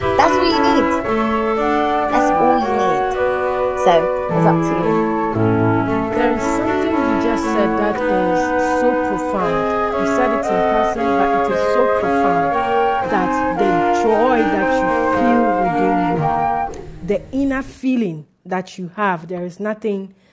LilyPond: <<
  \new Staff \with { instrumentName = "flute" } { \time 4/4 \tempo 4 = 115 e''2. fis''4 | g''4 fis''4 d''2~ | d''4~ d''16 cis''4 a'4 e''8.~ | e''2~ e''16 fis''4.~ fis''16~ |
fis''2 gis''4 e''4 | fis''4 f''4 dis''4 f''4 | g''4 gis''4 f''4 g''4~ | g''4 f''2 g''4 | }
  \new Staff \with { instrumentName = "flute" } { \time 4/4 b'4 a'8 b'8 cis''4 d''4~ | d''4 cis''4 b'2~ | b'16 a'8 gis'8 a'4 e'4 a'8.~ | a'2~ a'16 cis''4 b'8.~ |
b'2 dis''4 cis''4 | dis''4 cis''4 c''4 cis''4~ | cis''4 c''4 ais'2 | c''2 ais'2 | }
  \new Staff \with { instrumentName = "clarinet" } { \time 4/4 g'8 fis'8 e'4 a'2 | d'8 e'8 fis'2.~ | fis'16 e'2 cis'4. d'16~ | d'16 e'8 fis'8 e'2 dis'8.~ |
dis'2 gis'2 | a'4 gis'2. | ais'4 dis'4 f'4 dis'4~ | dis'2 d'4 ais4 | }
  \new Staff \with { instrumentName = "double bass" } { \time 4/4 e'8 d'8 cis'4 a4 d'4 | b4 ais4 b2~ | b16 e4 a4 a,4 a8 b16~ | b16 cis'8 d'8 cis'4 a4 b8.~ |
b2 c'4 cis'4 | c'4 cis'4 gis4 cis'4 | ais4 c'4 d'4 dis'8 d'8 | c'8 ais8 gis4 ais4 dis4 | }
>>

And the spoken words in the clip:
That's what you need. That's mm. all you need. So it's up to you. Yeah, there is something you just said that is so profound. You said it in person, but it is so profound that the joy that you feel within you, the inner feeling that you have, there is nothing